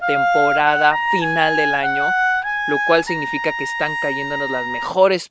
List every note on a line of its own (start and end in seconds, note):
0.00 0.61 F5
0.62 0.91 F#5
0.91 1.20 A#5
1.20 1.81 G#5
1.82 2.43 F#5
2.43 3.04 G#5
3.05 4.89 A#5